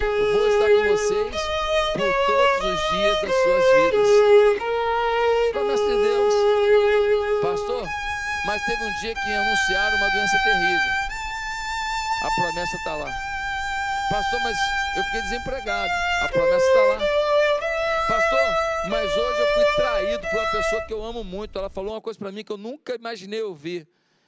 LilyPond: \new Staff \with { instrumentName = "violin" } { \time 4/4 \tempo 4 = 92 gis'2 dis''4 cis''4 | dis''4 c''4 gis'4 ais'4~ | ais'8 gis'2.~ gis'8 | gis''2 g''2~ |
g''4 a''2. | g''1 | f''4 c''4 d''4 e''4~ | e''4 d''2 e''4 | }